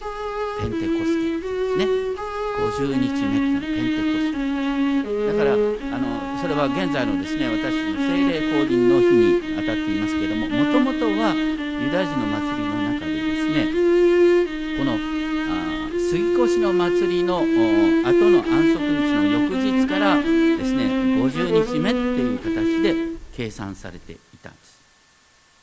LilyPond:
\new Staff \with { instrumentName = "viola" } { \time 4/4 \tempo 4 = 83 gis'4 e'4 fis'4 gis'4 | cis'4 dis'4 cis'4 gis4 | cis'2 dis'4 cis'8 dis'8 | f'4 dis'4. d'8 dis'4 |
d'2 dis'4 f'4 | dis'2 f'2 | e'4 f'8 e'8 d'4 c'8 d'8 | e'8 c'4 b16 a16 b4 e'4 | }